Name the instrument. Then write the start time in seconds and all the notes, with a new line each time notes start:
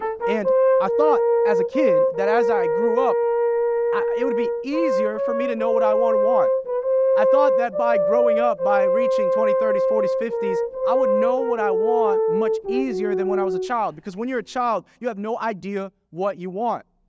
horn
0.00 A4
0.19 A#4
0.43 C5
0.85 A#4
1.71 C5
2.14 A#4
4.71 C5
5.13 C#5
5.57 C5
6.65 B4
6.82 C5
7.72 D5
8.58 C5
10.29 A#4
10.73 C5
11.37 A#4
11.55 A4
12.64 G4
12.87 F#4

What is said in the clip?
And I thought as a kid that as I grew up, I, it would be easier for me to know what I want to want. I thought that by growing up, by reaching 20s, 30s, 40s, 50s, I would know what I want much easier than when I was a child. Because when you're a child, you have no idea what you want.